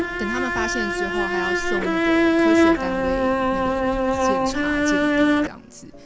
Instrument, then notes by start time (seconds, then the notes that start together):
cello
0.00 F4
1.84 E4
2.76 C4
4.54 D4